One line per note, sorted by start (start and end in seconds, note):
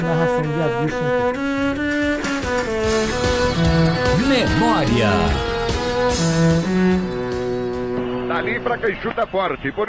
0.00 0.44 B3
0.44 0.88 A#3
0.90 1.34 B3
1.34 1.76 C#4
1.76 2.20 D4
2.21 2.43 C#4
2.43 2.64 B3
2.64 3.08 A3
3.10 3.54 B3
3.55 3.95 E3
3.95 4.17 B3
4.20 4.39 C#4
4.39 4.83 D#4
4.86 5.31 G#3
5.32 5.74 A#3
5.74 6.17 B3
6.17 6.61 E3
6.65 7.02 F#3
7.02 8.79 B2